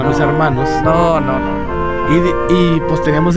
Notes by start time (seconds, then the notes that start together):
0.00 A#3 D4 F4 A#4
0.53 D#3 D#4 G4
0.82 F3 A4 C5
1.10 G3 D4 A#4
1.66 A3 F4 C5
2.21 A#3 D5
2.52 A#4
2.78 F3 C5
3.03 D#4 A4